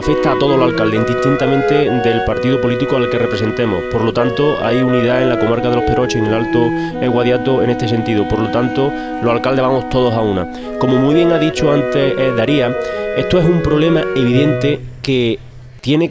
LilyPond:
<<
  \new Staff \with { instrumentName = "flute" } { \time 4/4 \tempo 4 = 130 b'4. cis''8 dis''4 f''4 | fis''4 dis''2.~ | dis''4 cis''4 dis''4 e''4 | fis''4 gis''2 fis''4~ |
fis''1~ | fis''2. dis''4 | e''4 dis''4 cis''4 dis''4~ | dis''4 cis''2 dis''4 | }
  \new Staff \with { instrumentName = "clarinet" } { \time 4/4 fis'4 gis'8 ais'8 b'2 | cis''4 b'2.~ | b'4 cis''4. b'4 ais'8 | b'1~ |
b'1~ | b'1 | cis''4 b'4 ais'4 b'4~ | b'2 ais'4 b'4 | }
  \new Staff \with { instrumentName = "viola" } { \time 4/4 dis'4 e'4 fis'4 gis'4 | fis'1~ | fis'2. e'4 | dis'4 e'2 dis'4~ |
dis'1~ | dis'2. gis'4 | fis'1 | gis'2 fis'2 | }
  \new Staff \with { instrumentName = "tuba" } { \time 4/4 b4 e4 b4 ais8 gis8 | ais4 b2.~ | b4 ais4 b4 cis'4 | b8 a8 gis8 fis8 e4 b4~ |
b1~ | b1 | ais4 b4 fis4 b8 ais8 | gis8 fis8 e4 fis4 b,4 | }
>>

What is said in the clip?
afecta a todos los alcaldes, indistintamente del partido político al que representemos. Por lo tanto, hay unidad en la comarca de los Peroches, en el Alto Guadiato, en este sentido. Por lo tanto, los alcaldes vamos todos a una. Como muy bien ha dicho antes eh, Daría, esto es un problema evidente que tiene